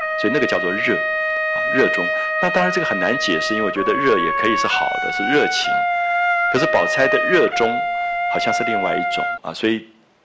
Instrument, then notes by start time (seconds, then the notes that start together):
trumpet
0.00 D#5
3.75 C#5
4.69 F#5
5.63 F5
6.55 D#5
7.51 F5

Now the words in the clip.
所以那个叫做热。啊，热衷。那当然这个很难解释，因为我觉得热也可以是好的，是热情。可是宝钗的热衷好像是另外一种啊，所以